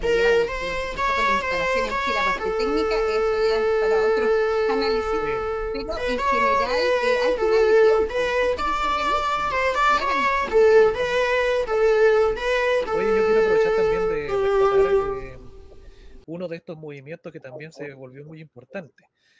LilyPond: \new Staff \with { instrumentName = "viola" } { \time 4/4 \tempo 4 = 126 ais'4 c''4 cis''4 c''4 | cis''4 a'2.~ | a'1~ | a'8 b'8 cis''4 b'4. a'8~ |
a'4 b'4 d''2 | c''8 d''8 cis''4 a'4 b'4~ | b'8 a'4. b'4 a'4~ | a'2 g'2 | }